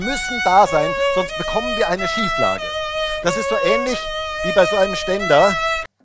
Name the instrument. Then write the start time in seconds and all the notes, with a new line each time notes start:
violin
0.00 F#5
0.65 C#5
1.29 D#5
1.98 E5
2.58 D#5
3.26 C#5
3.88 D#5
5.19 E5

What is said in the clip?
müssen da sein, sonst bekommen wir eine Schieflage. Das ist so ähnlich wie bei so einem Ständer.